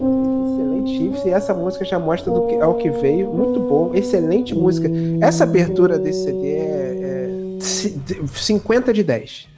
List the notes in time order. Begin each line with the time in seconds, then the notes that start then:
0.00 C4
1.10 C#4
2.27 A#3
3.35 B3
4.52 E3
5.67 F#3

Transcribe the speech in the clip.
Excelentes riffs, e essa música já mostra do que, ao que veio. Muito bom, excelente música. Essa abertura desse CD é, é 50 de 10.